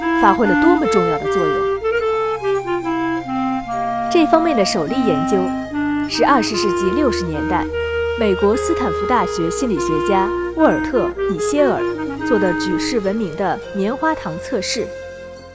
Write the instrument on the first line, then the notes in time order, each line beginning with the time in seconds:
clarinet
0.00 E4
0.41 D4
0.80 A4
1.21 G4
1.81 A4
1.91 A#4
2.00 A4
2.40 G4
2.64 F4
2.81 E4
3.24 C4
3.64 A#3
4.85 C4
5.70 D4
6.10 D#4
6.50 F4
7.29 D#4
7.69 A#4
8.49 G#4
9.74 F4
10.54 D#4
10.91 F4
11.15 G4
11.35 G#4
11.54 F#4
11.75 F4
11.94 D#4
12.06 C#4
12.17 D#4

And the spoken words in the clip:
发挥了多么重要的作用。这方面的首例研究是二十世纪六十年代美国斯坦福大学心理学家沃尔特·米歇尔做的举世闻名的棉花糖测试。